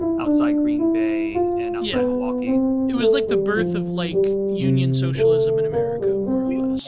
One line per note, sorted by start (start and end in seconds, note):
0.00 0.24 E4
0.24 0.78 D4
0.78 1.33 E4
1.34 1.89 F4
1.92 2.46 B3
2.46 3.00 C4
3.00 3.27 A3
3.28 3.55 G3
3.56 4.10 F3
4.12 4.60 G3
4.60 5.14 C3
5.17 5.71 A3
5.72 5.99 A#3
6.00 6.26 G3
6.26 6.79 C4